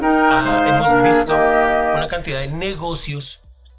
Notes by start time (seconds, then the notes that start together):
0.00 D#4 A#4 G5
0.44 G#3 C5 F5
0.82 A#3 D4 A#4
1.02 G#4
1.24 D#3 A#3 G4 D#5